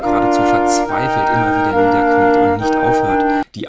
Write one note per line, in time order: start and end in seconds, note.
0.00 0.88 D4
0.00 0.86 F4
0.00 3.43 A#4
0.00 0.86 F5
0.86 1.71 D#4
0.86 1.73 D#4
0.86 1.71 G5
1.71 2.57 A#3
1.71 2.58 D4
1.71 2.57 F5
2.57 3.43 D#3
2.57 3.01 D#4
2.57 3.43 G5
3.05 3.43 D4